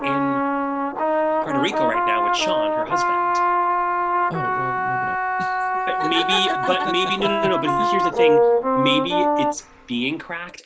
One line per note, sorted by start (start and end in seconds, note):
0.00 0.95 C#4
0.99 1.46 D#4
1.47 1.71 C#4
1.72 1.93 D#4
1.93 2.39 F4
2.39 2.87 D#4
2.90 4.33 F4
4.33 7.19 F#4
7.21 7.65 E4
7.65 8.12 F4
8.15 8.61 A#3
8.61 9.08 C4
9.08 9.56 D4